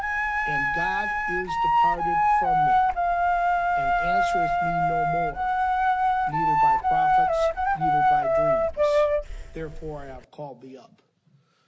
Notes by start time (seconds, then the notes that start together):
0.00 G#5
1.47 A#5
1.98 G#5
2.43 F#5
2.95 F5
5.33 F#5
6.32 A5
6.81 F#5
7.28 E5
7.55 F#5
7.65 G5
7.78 F#5
8.22 E5
8.76 D5